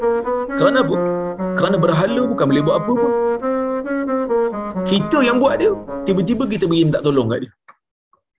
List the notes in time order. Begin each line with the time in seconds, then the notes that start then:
0.00 A#3
0.23 B3
0.47 C#4
0.90 F3
1.37 F#3
2.04 C#3
2.47 G#3
2.94 A#3
3.40 C4
3.84 C#4
4.06 C4
4.28 A#3
4.51 G#3
4.74 F#3
4.97 G#3
5.42 G#2
5.86 C#3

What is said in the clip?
Kerana apa? Kerana berhala bukan boleh buat apa pun. Kita yang buat dia, tiba-tiba kita pergi minta tolong kat dia.